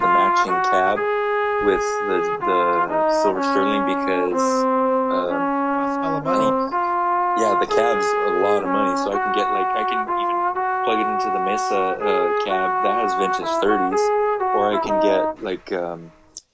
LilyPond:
\new Staff \with { instrumentName = "trombone" } { \time 4/4 \tempo 4 = 125 f'4 fis'4 gis'2~ | gis'4 f'4 dis'4 cis'4~ | cis'4 c'2 cis'4~ | cis'4 c'4 f'2 |
gis'2 cis'4 fis'4~ | fis'4 f'4 fis'2~ | fis'4 gis'4 fis'2 | e'8 fis'8 gis'4 fis'8. e'16 dis'4 | }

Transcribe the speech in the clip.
the matching cab with the the silver sterling because um, Costs hella money. Yeah, the cab's a lot of money, so I can get like I can even plug it into the Mesa uh, cab that has vintage 30s, or I can get like um,